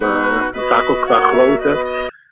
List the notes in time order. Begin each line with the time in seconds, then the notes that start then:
0.00 B2 D#4 F#4 B4
0.52 B3 F#4 B4 D#5
1.06 A#3 C#5 F#5
1.32 E5
1.59 B3 B4 D#5
1.84 D#5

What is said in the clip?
Uh, vaak ook qua grootte.